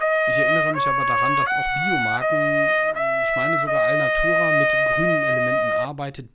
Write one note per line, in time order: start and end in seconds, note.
0.00 0.73 D#5
0.74 1.46 C#5
1.46 2.19 F#5
2.20 2.93 D#5
2.95 3.67 E5
3.67 5.85 D#5